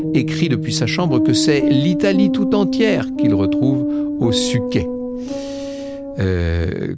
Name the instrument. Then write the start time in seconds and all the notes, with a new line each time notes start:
tuba
0.00 D#3
1.05 D#4
1.59 D4
2.11 C4
3.16 D4
4.22 B3
5.26 C#4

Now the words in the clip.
écrit depuis sa chambre que c'est l'Italie tout entière qu'il retrouve au Suquet. Euh,